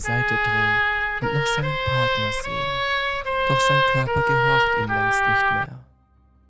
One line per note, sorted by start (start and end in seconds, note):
0.04 1.22 G#4
1.22 1.62 A#4
1.62 2.43 C5
2.43 3.24 C#5
3.24 4.05 C5
4.06 4.87 A#4
4.88 5.66 G4